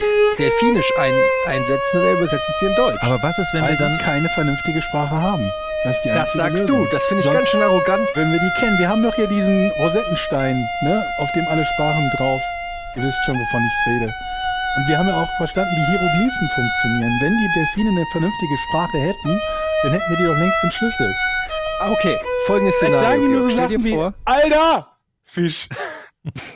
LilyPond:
\new Staff \with { instrumentName = "violin" } { \time 4/4 \tempo 4 = 81 gis'8 ais'8 c''4 cis''4 dis''4 | f''2. dis''4~ | dis''4 cis''2 f''4 | dis''2 f''2~ |
f''4. fis''8 gis''4 fis''4~ | fis''4 f''4 fis''4 gis''4 | ais''2 dis''4 e''4 | fis''4 dis''4 b'2 | }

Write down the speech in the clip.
Delfinisch ein, einsetzen und er übersetzt es dir in Deutsch? Aber was ist, wenn Weil wir dann keine vernünftige Sprache haben. Das ist die das sagst Lösung. du, das finde ich Sonst ganz schön arrogant. Wenn wir die kennen, wir haben doch hier diesen Rosettenstein, ne, auf dem alle Sprachen drauf. Ihr wisst schon, wovon ich rede. Und wir haben ja auch verstanden, wie Hieroglyphen funktionieren. Wenn die Delfine eine vernünftige Sprache hätten, dann hätten wir die doch längst entschlüsselt. Okay, folgendes Vielleicht Szenario. sagen die nur so. Stell Sachen wie, vor, Alter, Fisch.